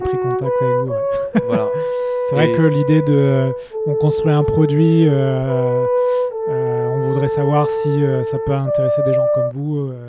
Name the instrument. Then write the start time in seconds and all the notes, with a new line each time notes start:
horn
0.00 F#4
0.42 B4
0.87 C#5
1.33 B4
3.70 A4
5.46 B4
6.31 A4
8.64 D5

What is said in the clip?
pris contact avec vous. Voilà. c'est vrai que l'idée de, euh, on construit un produit, on voudrait savoir si ça peut intéresser des gens comme vous.